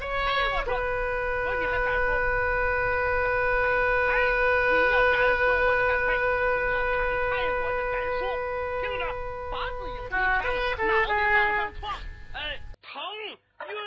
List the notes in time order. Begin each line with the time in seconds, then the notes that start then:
0.00 C#5
0.66 B4
10.10 F#4
10.43 B4
10.78 A4
11.07 G#4